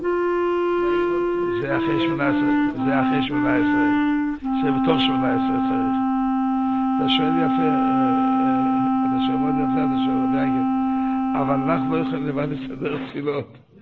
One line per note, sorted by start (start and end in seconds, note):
0.00 1.64 F4
1.66 2.18 E4
2.18 2.72 D4
2.73 3.27 C4
3.27 4.36 D4
4.41 13.10 C4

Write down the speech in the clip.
זה אחרי 18, זה אחרי 18, זה בתוך 18 צריך. אתה שואל יפה, אה, אתה שואל מאוד יפה, אתה שואל רבי ינקל. אבל אנחנו לא יכולים לבד לסדר תפילות.